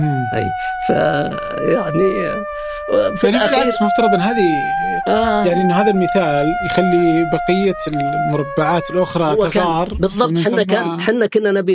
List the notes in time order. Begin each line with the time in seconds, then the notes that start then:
0.00 F#5
1.31 D5
3.31 E5
3.75 F5
4.18 G5
5.03 F5
5.50 G5
5.94 F5
7.67 D#5
7.92 F5
8.33 C#5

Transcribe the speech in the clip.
أي ف يعني في الاخير مفترض إن هذه آه. يعني إنه هذا المثال يخلي بقية المربعات الأخرى تثار بالضبط إحنا كان إحنا كنا نبي